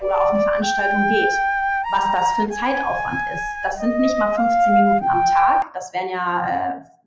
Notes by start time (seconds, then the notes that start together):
0.00 D5
0.61 G5
1.83 A#5
2.50 G#5
3.77 D#5
4.37 F5
5.00 G5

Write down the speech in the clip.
oder auf eine Veranstaltung geht, was das für ein Zeitaufwand ist. Das sind nicht mal 15 Minuten am Tag, das wären ja äh,